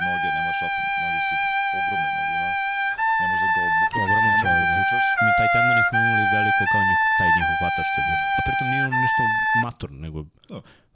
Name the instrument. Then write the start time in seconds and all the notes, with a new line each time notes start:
trumpet
0.00 G5
2.97 A5
3.92 A#5
4.07 A5
4.44 G5
5.16 F5
5.92 G5
6.65 A5
7.40 G5
8.91 A5